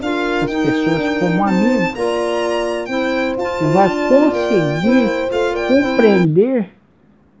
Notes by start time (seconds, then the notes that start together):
0.00 D4 F4 A#4 F5
0.47 D#4 G5
0.97 D4
1.44 C4 C5 A5
1.94 A#3 F4 D5 A#5
2.85 C4 E4 C5 G5
3.37 F4 A5
3.62 E4
3.85 D4 D5
4.08 C4
4.32 A#3 G5
4.82 C4 E4 C5
5.03 A#3
5.28 A3 F4 F5
5.52 A#3 D5 G5
5.78 C4 E4 C5
6.02 A#4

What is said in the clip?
essas pessoas como amigos e vai conseguir compreender